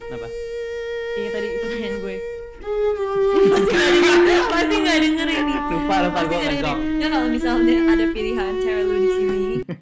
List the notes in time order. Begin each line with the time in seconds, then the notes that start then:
0.00 A#4
2.62 G#4
2.96 G4
3.71 F4
4.48 D#4
5.17 D4
6.68 D#4
7.39 E4
8.17 F#4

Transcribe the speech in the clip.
apa Yang tadi pertanyaan gue. pasti gak denger, pasti gak denger ini. lupa lupa Pasti gue gak denger. ngegong Nggak kalau misalnya ada pilihan cewek lu di sini